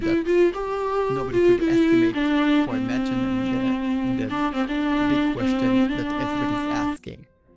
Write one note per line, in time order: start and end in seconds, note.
0.01 0.25 E4
0.25 0.52 F4
0.54 1.32 G4
1.32 1.59 F4
1.59 2.13 E4
2.14 2.67 D4
2.68 4.29 C4
4.30 4.52 D4
4.52 4.66 C4
4.68 5.35 D4
5.38 5.89 C4
5.89 6.96 D4